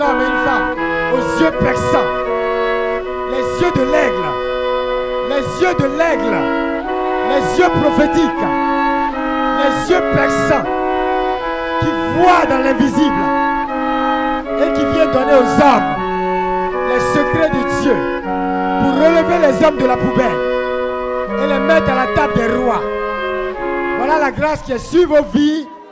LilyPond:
<<
  \new Staff \with { instrumentName = "flute" } { \time 4/4 \tempo 4 = 79 b'4. cis''8 dis''4 e''4 | dis''1 | e''4 fis''4 gis''4 a''4 | gis''4 e''4 fis''4 gis''4~ |
gis''4 a''4 gis''4 e''4 | fis''4 a''4 gis''2 | fis''4 e''4 dis''2~ | dis''2. cis''4 | }
  \new Staff \with { instrumentName = "oboe" } { \time 4/4 fis'4 gis'8 ais'8 b'4 cis''4 | b'1 | ais'4 b'2 cis''4 | dis''4 cis''4 b'2~ |
b'4 cis''4 dis''4 cis''4~ | cis''2 d''4 cis''8 b'8 | ais'2 b'2 | cis''2 c''4 gis'4 | }
  \new Staff \with { instrumentName = "clarinet" } { \time 4/4 dis'4 e'4 fis'2~ | fis'1 | e'4 fis'4 e'2 | dis'4 gis'4 fis'4 e'4~ |
e'2 dis'4 gis'4 | cis'4 fis'2 f'4 | cis'4 fis'2. | ais'4 gis'4. fis'8 f'4 | }
  \new Staff \with { instrumentName = "bassoon" } { \time 4/4 b4 e4 b4 ais4 | b1 | cis'4 dis'4 e'4 cis'4 | c'4 cis'4 dis'4 e'4 |
dis'4 cis'4 c'4 cis'4 | a8 gis8 fis4 b4 cis'4 | fis2 b2 | g4 gis2 cis4 | }
>>